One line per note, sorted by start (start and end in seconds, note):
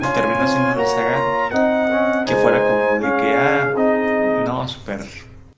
0.00 0.37 C#4
0.00 0.75 F4
0.00 1.51 C#5
0.00 0.75 G#5
0.37 0.74 C4
0.75 1.50 A#3
0.75 1.13 F#4
0.75 1.50 A#5
1.13 1.51 F4
1.50 2.27 C4
1.50 1.90 D#4
1.50 2.26 D#5
1.50 2.25 F#5
1.91 2.25 C#4
2.25 3.03 G#3
2.25 2.99 D#4
2.25 3.01 C5
2.25 3.01 G#5
2.99 3.74 C#4
2.99 3.75 C#4
2.99 4.53 G#4
2.99 3.76 F5
3.75 4.50 C4
3.75 4.52 D#4
3.75 4.51 D#5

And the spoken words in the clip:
terminó siendo una saga que fuera como de que, ah, no, súper,